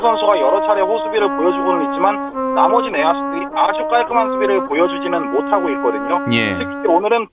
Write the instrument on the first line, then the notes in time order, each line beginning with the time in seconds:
trombone
0.00 D#4
1.17 C#4
2.32 C4
2.95 C#4
3.51 D#4
4.11 C4
4.71 C#4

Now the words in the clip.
선수가 여러 차례 호수비를 보여주고는 있지만 나머지 내야수들이 아주 깔끔한 수비를 보여주지는 못하고 있거든요. 예. 특히 오늘은